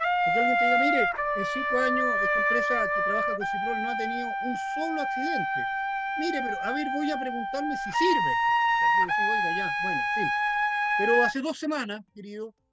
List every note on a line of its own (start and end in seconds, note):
0.00 1.13 F5
1.17 3.40 D5
3.40 7.92 G5
7.93 9.06 A#5
9.08 11.34 G#5